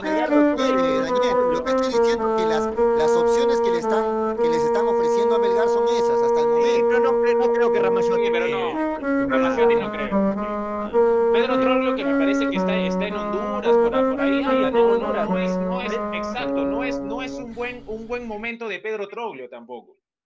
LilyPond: \new Staff \with { instrumentName = "bassoon" } { \time 4/4 \tempo 4 = 110 dis'8 d'8 c'4 b4 c'8 ais8 | a4 ais2 a4 | ais1~ | ais1 |
dis'8 cis'8 c'8 ais8 gis8 g8 gis4 | ais4 c'4 cis'4 fis4 | gis4 ais8 c'8 cis'8 c'8 ais8 gis8 | fis4 gis4 cis2 | }